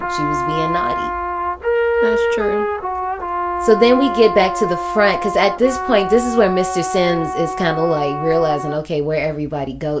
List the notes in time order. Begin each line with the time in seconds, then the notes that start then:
0.00 F4
1.63 A#4
2.39 G#4
2.81 F#4
3.20 F4
5.61 F#4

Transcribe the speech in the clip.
She was being naughty. That's true. So then we get back to the front because at this point, this is where Mr. Sims is kind of like realizing, okay, where everybody go.